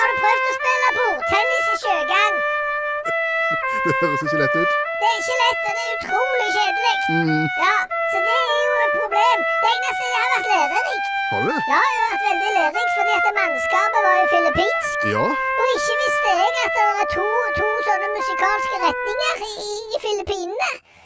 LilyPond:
\new Staff \with { instrumentName = "trumpet" } { \time 4/4 \tempo 4 = 99 c''4 d''4 e''4 d''4~ | d''4 e''4 c''4 d''4 | e''2 fis''4 g''4 | fis''4 e''4 d''4 e''4 |
fis''2 g''4 a''4 | g''4 f''4 e''4 d''4 | e''8 d''8 c''4 d''4 e''4 | d''2 c''4 b'4 | }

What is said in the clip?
Har du prøvd å spille bordtennis i sjøgang? Det høres ikke lett ut. Det er ikke lett, og det er utrolig kjedelig. Ja, Så det er jo et problem. Det eneste det har vært lærerikt. Har du det? Ja, det har vært veldig lærerikt, fordi at mannskapet var jo filippinsk. Ja. Og ikke visste jeg at det er to, to sånne musikalske retninger i, i Filippinene